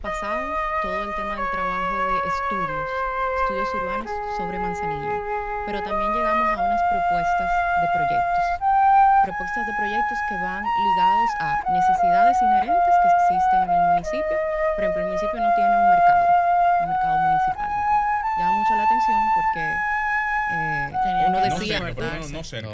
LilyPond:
\new Staff \with { instrumentName = "flute" } { \time 4/4 \tempo 4 = 89 dis''2 cis''2 | c''2 gis'2~ | gis'8. dis''4 f''2~ f''16~ | f''8. g''4 gis''2 ais''16~ |
ais''8. gis''8 fis''8 f''8 fis''8 f''4 fis''16~ | fis''16 f''8 dis''2 f''4~ f''16~ | f''4 fis''4 gis''4 a''4~ | a''4 gis''2 fis''4 | }